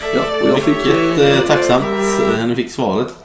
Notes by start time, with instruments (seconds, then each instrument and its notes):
0.00 cello A3, viola A4, violin D5 E5
0.29 violin D5
0.59 viola G4, violin C#5 E5
1.17 cello A#3, viola F4, violin D5
1.48 cello A3, violin C5
1.78 cello G3, viola G4, violin A#4 E5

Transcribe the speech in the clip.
Ja, och jag fick, Mycket eh, eh, tacksamt. eh, Ni fick svaret.